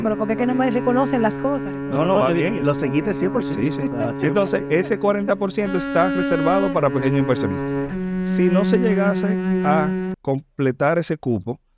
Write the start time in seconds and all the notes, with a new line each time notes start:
0.00 C#3
5.65 C#4
6.76 C#3
7.89 F#3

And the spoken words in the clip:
Pero ¿por qué que no me reconocen las cosas? No, no, va bien. Lo seguiste Ok, 100%. Sí, sí. 100%. Entonces, ese 40% está reservado para pequeños inversionistas. Si no se llegase a completar ese cupo,